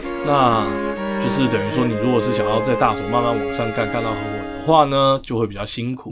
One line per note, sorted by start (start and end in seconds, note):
0.00 0.48 A#3
0.00 0.93 C#4
0.00 0.96 F4
0.00 1.90 C#5
0.48 0.96 G#3
0.93 1.43 G3
0.93 2.84 D#4
0.93 1.91 A#4
1.43 1.90 D#3
1.90 2.85 G#3
1.90 4.77 G#4
1.90 2.85 C5
2.86 4.78 C#4
2.86 3.82 C#4
2.86 4.77 F5
3.82 4.77 D#4